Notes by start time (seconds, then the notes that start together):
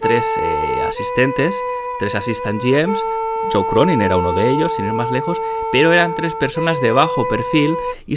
0.00 A4
0.94 B4
2.83 A4
6.53 B4